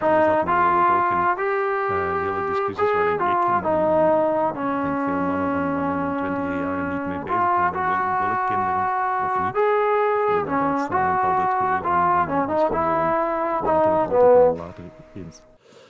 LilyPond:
\new Staff \with { instrumentName = "trombone" } { \time 4/4 \tempo 4 = 132 dis'4 f'2 g'4~ | g'2 gis'4 f'4 | dis'2 cis'2~ | cis'1 |
f'4 fis'2.~ | fis'4 gis'2 cis'4 | fis'2 f'4 cis'8 dis'8 | e'2 dis'4 b4 | }